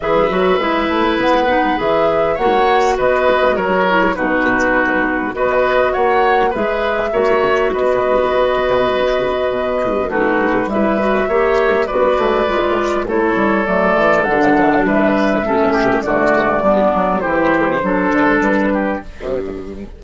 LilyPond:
<<
  \new Staff \with { instrumentName = "flute" } { \time 4/4 \tempo 4 = 101 e''2 fis''4 e''4 | fis''4 dis''4 cis''4 b'4~ | b'4 dis''4 fis''4 e''4~ | e''4 dis''2.~ |
dis''4 b'4 e''2 | d''2 cis''4 d''4 | fis''4 e''2 d''4~ | d''4 c''2 b'4 | }
  \new Staff \with { instrumentName = "oboe" } { \time 4/4 b'1 | cis''4 b'4 ais'4 fis'4~ | fis'4 b'4 cis''4 b'4 | cis''4 b'2.~ |
b'4 fis'4 b'4 cis''4 | b'2 a'2~ | a'4 b'4 a'8 g'8 fis'4 | d'4 g'4 a'4. g'8 | }
  \new Staff \with { instrumentName = "clarinet" } { \time 4/4 gis'8 fis'8 e'4. dis'8 gis'4 | fis'2~ fis'8 e'8 dis'4~ | dis'4 fis'2 gis'4 | fis'1~ |
fis'4 dis'4 e'8 fis'8 g'4 | fis'4 f'4 e'4 a4 | d'2 cis'4 a4 | b4 e'4 d'2 | }
  \new Staff \with { instrumentName = "bassoon" } { \time 4/4 e8 fis8 gis8 a8 b4 e4 | ais4 b4 fis4 b,4~ | b,4 b4 ais4 gis4 | ais4 b2. |
b,4 a4 g4 ais4 | b8 a8 gis4 a8 g8 fis8 e8 | d4 g4 a4 d4 | g8 fis8 e4 fis8 d8 g4 | }
>>